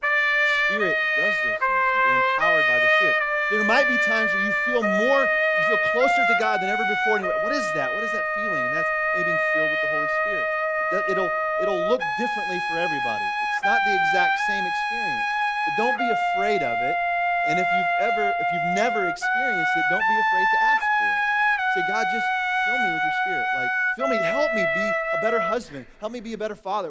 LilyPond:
\new Staff \with { instrumentName = "trumpet" } { \time 4/4 \tempo 4 = 75 d''4 dis''4 c''4 dis''4 | d''2 dis''4. f''8 | fis''4 dis''2.~ | dis''2. gis''4~ |
gis''4 g''4 gis''2 | f''1 | fis''4 a''4 gis''4 fis''4~ | fis''2 e''2 | }